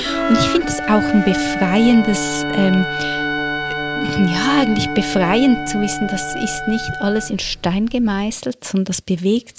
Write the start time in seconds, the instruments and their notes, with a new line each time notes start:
0.00 cello C#4, horn E4, trumpet A4, oboe E5
0.58 horn D4, cello D4, oboe F#5
1.72 cello D3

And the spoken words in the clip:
Und ich finde es auch ein befreiendes ähm, ja, eigentlich befreiend zu wissen, das ist nicht alles in Stein gemeißelt, sondern das bewegt